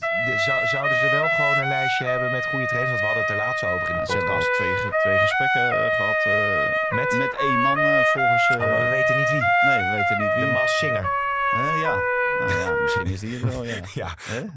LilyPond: \new Staff \with { instrumentName = "trumpet" } { \time 4/4 \tempo 4 = 147 e''2 dis''4 e''4 | fis''4 dis''2.~ | dis''2 b'2 | dis''4 fis''4 dis''2~ |
dis''4 b'4 cis''4 dis''4 | f''4 dis''2 f''4 | fis''8 f''8 dis''2 cis''4~ | cis''4 b'2 ais'4 | }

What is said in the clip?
De- zou, zouden ze wel gewoon een lijstje hebben met goede trainers? Want we hadden het er laatst over in de Ja, ze hebben al podcast. twee, ge- twee gesprekken eh, gehad eh, Met? met één man eh, volgens... eh, Oh, maar we weten niet wie. nee, we weten niet wie. De Mas Singer. Ja, nou ja, misschien is die het wel, ja. Ja, Hè?